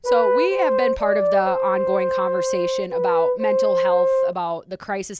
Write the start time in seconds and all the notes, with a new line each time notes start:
0.04 B4
0.50 C5
0.99 D5
1.45 C5
2.90 B4
3.38 C5